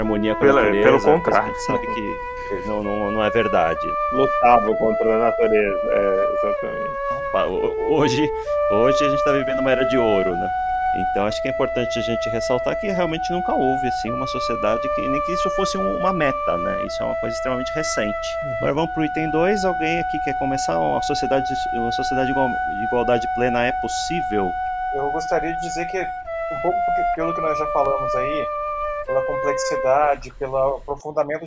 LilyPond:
\new Staff \with { instrumentName = "flute" } { \time 4/4 \tempo 4 = 64 e'4 b'2 cis''4 | d''4 e''4 d''4 cis''4 | a'4 d''4 e''4 fis''4 | e''2 fis''4 d''4~ |
d''2 e''2 | fis''1~ | fis''1 | e''8 f''8 d''2 c''4 | }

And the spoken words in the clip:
harmonia com a natureza. Pelo contrário. A gente sabe que não, não, não é verdade. Lutavam contra a natureza, é, exatamente. Hoje, hoje a gente está vivendo uma era de ouro, né? Então acho que é importante a gente ressaltar que realmente nunca houve assim uma sociedade que nem que isso fosse uma meta, né? Isso é uma coisa extremamente recente. Uhum. Agora vamos para o item 2. Alguém aqui quer começar? Uma sociedade, uma sociedade de igualdade plena é possível? Eu gostaria de dizer que um pouco pelo que nós já falamos aí, pela complexidade, pelo aprofundamento